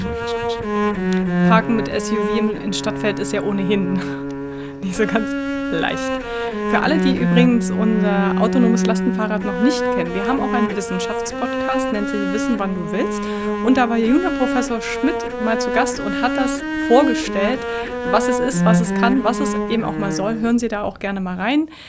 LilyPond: \new Staff \with { instrumentName = "cello" } { \time 4/4 \tempo 4 = 94 ais4 gis8 fis8 f8 cis8 gis4 | cis2.~ cis8. cis'16~ | cis'4~ cis'16 c'8 ais8 gis8 fis8 f8 fis16~ | fis2~ fis8. b4 ais16~ |
ais16 gis8 ais4 c'4 cis'4 gis16~ | gis2 cis'4 ais4 | b4 cis'4 dis'4 gis8 ais8 | b4 f8 g8 gis4 dis4 | }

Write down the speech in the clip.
solches Konzept. Parken mit SUV in Stadtfeld ist ja ohnehin nicht so ganz leicht. Für alle, die übrigens unser autonomes Lastenfahrrad noch nicht kennen, wir haben auch einen Wissenschaftspodcast, nennt sich Wissen, wann du willst. Und da war Juniorprofessor Schmidt mal zu Gast und hat das vorgestellt, was es ist, was es kann, was es eben auch mal soll. Hören Sie da auch gerne mal rein.